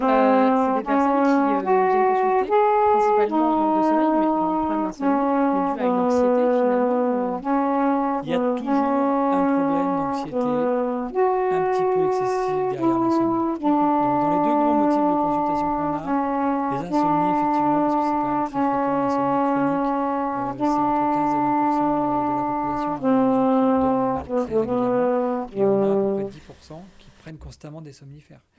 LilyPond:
\new Staff \with { instrumentName = "saxophone" } { \time 4/4 \tempo 4 = 73 c'4 cis'4 fis'4 gis'4 | dis'2 cis'4 b4~ | b4 cis'4 b8 cis'4.~ | cis'8 b4 fis'2 e'8~ |
e'8 d'2. cis'8~ | cis'8 d'2 cis'4.~ | cis'4 d'2. | c'4. b16 a16 b4 g4 | }